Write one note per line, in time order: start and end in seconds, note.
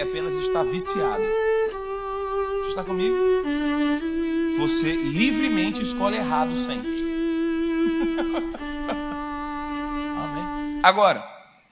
0.00 0.85 F#4
0.85 1.13 G4
1.13 1.70 A4
1.71 2.86 G4
2.86 3.43 F#4
3.43 4.00 D4
4.00 5.14 E4
5.14 5.71 D#4
5.71 6.83 B3
6.83 8.55 E4
8.59 10.85 D4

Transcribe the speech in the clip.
apenas está viciado. Você está comigo? Você livremente escolhe errado sempre. Amém? Agora,